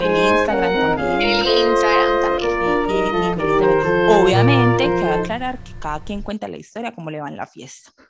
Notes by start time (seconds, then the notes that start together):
0.00 G#3 D#4 C5 G#5
0.47 A#3 C#4 A#4 F#5
0.73 C4 D#4
0.96 C#4 F4 G#4 F5
1.22 A#4
1.44 A3 C5 D#5
2.40 A#3 A#4 D5
2.65 D4
2.87 G3 D#4 D#5
3.11 F3 F4 A4
3.35 D#3 G4 A#4 D5
3.61 C5
3.83 F3 F4 A4
4.31 A#2 A#4 D5
4.80 F3 C5
5.04 A4
5.15 D#4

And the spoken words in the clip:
En el Instagram también. En el Instagram también. Y, y, y Meli también. Obviamente, que aclarar que cada quien cuenta la historia como le va en la fiesta.